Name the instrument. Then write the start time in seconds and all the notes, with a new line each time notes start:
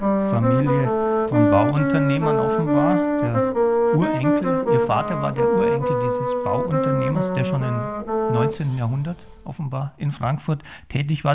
bassoon
0.00 G3
0.41 C4
0.65 B3
0.83 A3
1.31 D4
1.74 C#4
2.20 A3
2.64 D4
3.33 C4
3.53 A#3
4.00 D#4
4.22 D4
4.42 C4
4.64 A#3
4.88 G#3
5.35 A#3
5.79 B3
6.70 C4
7.13 F#3
7.58 G#3
8.06 A3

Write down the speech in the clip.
Familie von Bauunternehmern offenbar. Der Urenkel, Ihr Vater war der Urenkel dieses Bauunternehmers, der schon im 19. Jahrhundert offenbar in Frankfurt tätig war.